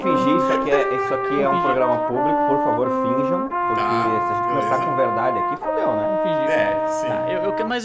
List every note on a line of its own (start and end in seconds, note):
0.00 0.70 C4
0.72 1.42 G4
1.42 1.77 F4
1.77 2.12 D#4
2.13 2.81 D4
2.81 3.50 C4
3.50 5.59 F4
5.64 7.70 D#4